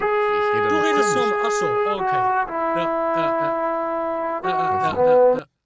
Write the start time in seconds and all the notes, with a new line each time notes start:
0.00 G#4
1.98 F#4
2.47 E4
4.43 F#4
4.94 B3